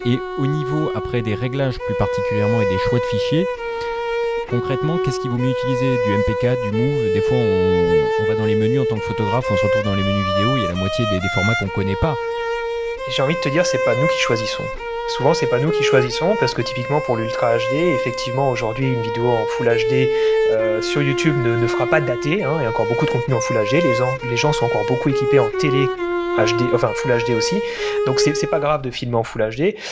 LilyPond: \new Staff \with { instrumentName = "violin" } { \time 4/4 \tempo 4 = 67 fis'2 b'2 | ais'4 fis'4 b'4. a'8~ | a'2 ais'8 c''8 d''4 | dis''8 f''8 ais'4. c''4.~ |
c''8 ais'4 gis'8 ais'8 c''4.~ | c''4 ais'4 a'4 f'4~ | f'4 ais'4 c''4 ais'4 | gis'8 fis'8 f'4 ais'4 gis'4 | }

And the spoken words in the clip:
Et au niveau après des réglages plus particulièrement et des choix de fichiers, concrètement, qu'est-ce qu'il vaut mieux utiliser? Du MP4, du Move? Des fois, on, va dans les menus en tant que photographe, on se retrouve dans les menus vidéo, il y a la moitié des, des formats qu'on ne connaît pas j'ai envie de te dire, c'est pas nous qui choisissons. Souvent, c'est pas nous qui choisissons parce que typiquement pour l'Ultra HD, effectivement, aujourd'hui, une vidéo en Full HD euh, sur YouTube ne, fera pas dater. Il y a encore beaucoup de contenu en Full HD. Les gens sont encore beaucoup équipés en télé HD, enfin Full HD aussi. Donc c'est pas grave de filmer en Full HD.